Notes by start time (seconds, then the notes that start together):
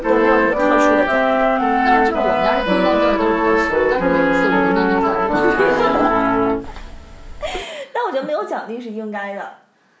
0.00 A3 E4 A4 C5
0.52 B3 D4 G4 D5
1.06 C4 E5
1.57 A3 A4 F#5
2.10 G#3 B3 B4 E5
2.65 F#3 E4 D5
2.90 G#3
3.17 A3 A4 C#5
3.69 D#3 F#4 B4
3.96 F3 C#4 G#4
4.49 F#3 A4
4.74 F#4
5.01 C#3 E4
5.27 D3 B3 F#4
5.53 E3 G#4
5.79 C#4 E4
5.96 D4
6.08 A2 C#4 A4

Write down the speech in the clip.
对没有这个特殊的奖励。但是就是我们家这棍棒教育倒是比较少，但是每一次我都历历在目。就 是但我觉得没有奖励是应该的。